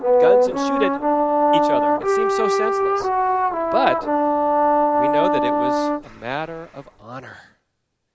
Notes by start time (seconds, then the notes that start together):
0.00 B3
0.50 C#4
1.00 D4
2.00 G4
3.02 F#4
3.52 E4
4.02 D4